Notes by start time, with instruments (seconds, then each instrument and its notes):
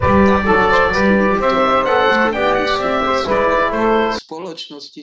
0.00 double bass G3, trombone G4, saxophone B4, oboe D5
0.44 double bass F#3, saxophone A4, trombone A4
0.70 saxophone C5
0.91 double bass G3, trombone G4, saxophone B4
1.39 double bass C4, saxophone C5, oboe E5
1.84 double bass B3, trombone A4, oboe F#5
2.10 double bass A3
2.32 double bass B3, trombone G4, saxophone D5, oboe G5
2.54 oboe F#5
2.77 double bass C4, oboe E5
3.04 saxophone C5
3.24 double bass G#3, trombone E4, saxophone B4
3.30 oboe D5
3.71 double bass A3, saxophone A4, oboe C5